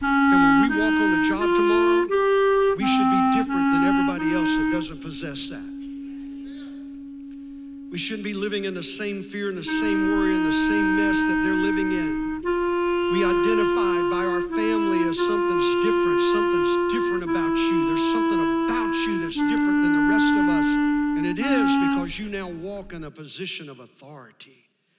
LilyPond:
\new Staff \with { instrumentName = "clarinet" } { \time 4/4 \tempo 4 = 87 cis'4 dis'4 f'4 g'4 | c'4 cis'4 dis'4 cis'4~ | cis'1~ | cis'2 dis'2~ |
dis'2 f'2~ | f'4 e'4 f'2~ | f'4 e'2. | d'2. cis'4 | }